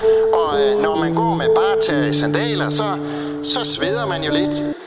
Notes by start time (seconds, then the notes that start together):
0.00 A3
0.51 G#3
0.93 E3
1.41 A3
1.87 D3
3.79 C#4
4.28 D4